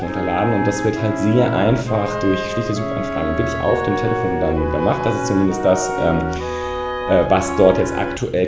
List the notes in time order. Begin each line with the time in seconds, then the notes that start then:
0.00 C4 D#4 G#4 G#5
0.92 C#4 E4 E5
1.37 A#4
1.83 G#3 G#4 C5 D#5
2.73 C#4 C#5 E5
3.64 A#3 F#4 F#5
4.55 B3 B4 G#5
5.01 C#4
5.46 D#4 A#4 F#5
5.91 C#4
6.37 B3 D#5 G#5
7.28 C#4 F4 C#5
7.76 B4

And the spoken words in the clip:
runterladen. Und das wird halt sehr einfach durch schlichte Suchanfragen wirklich auf dem Telefon dann gemacht. Das ist zumindest das. Ähm, äh, was dort jetzt aktuell